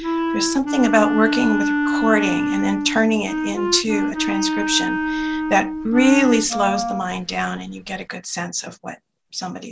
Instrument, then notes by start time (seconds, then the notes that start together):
clarinet
0.00 E4
0.63 D4
3.24 D#4
3.53 F4
3.86 D4
4.12 D#4
5.89 D4
6.47 A#3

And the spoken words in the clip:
There's something about working with recording and then turning it into a transcription that really slows the mind down and you get a good sense of what somebody